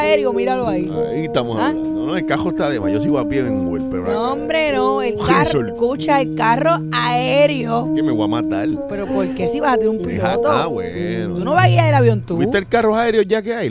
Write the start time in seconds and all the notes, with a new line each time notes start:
0.00 G#3
0.30 G3
0.62 D#3
0.93 A#3
1.53 D#4
2.81 D4
3.44 C4
4.03 A#3
4.69 G#3
5.32 A#3
5.94 D#3
7.80 D#4
8.74 C#4
9.07 C4
9.39 A#3
9.70 A3
9.98 F3
10.30 A#3
10.94 F3
11.56 A#2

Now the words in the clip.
aéreo, míralo ahí. Ahí estamos ¿Ah? hablando. No, el carro está de más. Yo sigo a pie en Uber, pero... No, hombre, no. El carro, escucha, el carro aéreo. Es que me voy a matar. Pero ¿por qué si vas a tener un piloto? Ah, bueno. Tú no vas a ir al avión tú. ¿Viste el carro aéreo ya que hay?